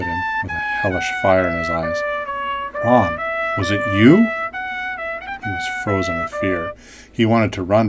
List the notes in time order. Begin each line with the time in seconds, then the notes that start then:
0.00 A5
0.47 G#5
0.90 F#5
1.36 E5
1.82 D5
2.25 C#5
2.73 D5
3.17 E5
3.61 D5
4.05 E5
4.52 F#5
4.97 E5
5.20 F#5
5.26 G5
5.42 F#5
5.86 E5
6.31 D5